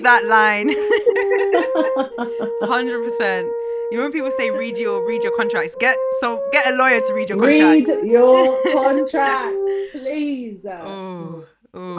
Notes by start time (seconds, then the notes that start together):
0.00 A#4
0.53 G#4
1.04 G4
1.56 C5
2.10 A#4
4.17 C5
4.67 A#4
5.72 C5
6.25 C#5
6.77 C5
7.30 A#4
7.81 G#4
8.08 A#4
8.34 C5
9.13 A#4
9.24 G#4
9.38 G4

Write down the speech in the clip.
that line. Hundred percent. You know when people say read your read your contracts, get so get a lawyer to read your contracts. Read your contract, please. Oh, oh.